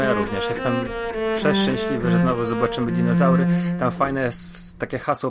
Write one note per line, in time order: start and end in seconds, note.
0.00 0.26 G#3
0.26 0.55 A#3
0.57 0.86 C4
0.86 1.14 A#3
1.14 1.41 A3
1.41 1.70 G3
1.72 2.00 A3
2.02 2.31 F3
2.31 2.87 A#3
2.87 4.03 F3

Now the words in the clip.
ja również. Jestem przeszczęśliwy, że znowu zobaczymy dinozaury. Tam fajne takie hasło